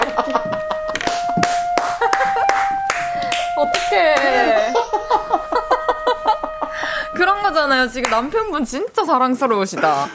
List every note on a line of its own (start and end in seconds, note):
0.00 0.97 D#5
1.00 1.96 F5
1.96 2.93 G5
2.93 4.86 F5
4.86 7.76 D#5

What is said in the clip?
이렇게. 어떡해. 그런 거잖아요. 지금 남편분 진짜 사랑스러우시다.